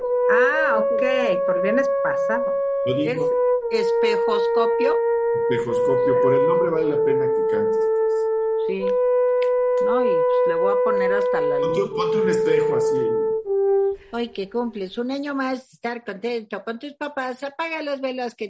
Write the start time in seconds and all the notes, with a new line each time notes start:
0.00 B4
0.51 C#5
3.14 B4
3.61 A#4
5.67 B4
6.71 A4
8.78 B4
11.91 A4
13.45 G4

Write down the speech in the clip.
Ah, ok, por viernes pasado. ¿Es espejoscopio? Espejoscopio, por el nombre vale la pena que cantes. Pues. Sí. No, y pues, le voy a poner hasta la luz. Ponte un espejo así. Hoy que cumples un año más, estar contento con tus papás, apaga las velas que